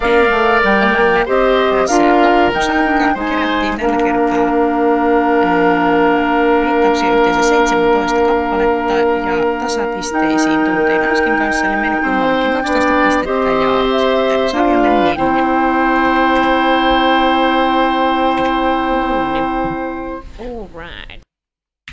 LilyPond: <<
  \new Staff \with { instrumentName = "flute" } { \time 4/4 \tempo 4 = 95 f''4 g''4 dis''4 f''4 | g''4 gis''4 f''2~ | f''1~ | f''1 |
g''1~ | g''4 dis''4 e''4 f''4 | g''1~ | g''1 | }
  \new Staff \with { instrumentName = "oboe" } { \time 4/4 d''2 c''4 ais'4~ | ais'4 c''4 ais'2~ | ais'1~ | ais'1~ |
ais'2. c''4 | d''4 c''2~ c''8 b'8 | c''1~ | c''1 | }
  \new Staff \with { instrumentName = "clarinet" } { \time 4/4 ais'2 g'4 f'4 | dis'8 d'8 dis'4 d'2~ | d'1~ | d'1 |
dis'1 | d'4 g'2 f'4 | e'1~ | e'1 | }
  \new Staff \with { instrumentName = "bassoon" } { \time 4/4 ais8 a8 g8 ais8 c'4 d'4 | dis'4 gis4 ais2~ | ais1~ | ais1 |
dis'4 dis4 dis'4 c'4 | b4 c'2 d'4 | c'1~ | c'1 | }
>>